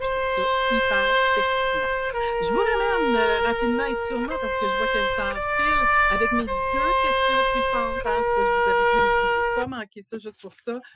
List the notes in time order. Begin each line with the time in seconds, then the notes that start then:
0.00 C5
2.13 A#4
4.30 C5
5.34 D5
6.47 C5
8.04 A#4